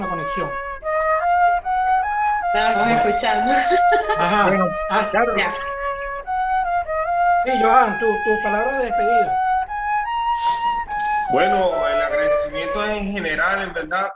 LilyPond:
\new Staff \with { instrumentName = "flute" } { \time 4/4 \tempo 4 = 149 cis''2 dis''4 f''4 | fis''4 gis''4 f''2 | fis''4 f''4 dis''2~ | dis''4. cis''2 fis''8~ |
fis''8 f''8 dis''8 f''4 g''4 gis''8~ | gis''2 f''4 fis''4 | gis''4 ais''2 gis''4 | fis''4 e''4 d''4 cis''4 | }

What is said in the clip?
la conexión. Estamos escuchando. Ajá. Bueno, ah, claro. Sí, Johan, tu, tu palabra de despedida. Bueno, el agradecimiento es en general, en verdad,